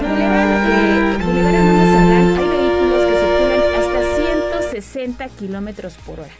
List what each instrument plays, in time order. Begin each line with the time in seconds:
0.00 cello G3, viola D4, violin A#4 G5
0.63 viola E4
1.18 cello F3, viola F4, violin A4 A5
2.36 cello A#3, violin A#4 D5